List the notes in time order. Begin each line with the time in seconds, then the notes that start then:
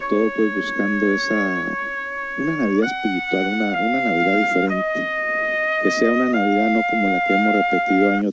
0.00 C#5
2.81 F#5
3.75 F5
4.69 D#5
6.33 F5